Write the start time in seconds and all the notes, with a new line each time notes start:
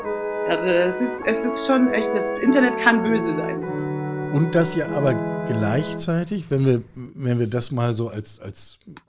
0.00 G#3 D#4 G#4 B4
0.65 F#4
1.18 A3 C#4 E4 C#5
1.81 B3
1.87 G#3
2.41 F#3 A3 F#4
3.05 E3
3.62 D3 F#3 B4
4.82 E3 G#3 E4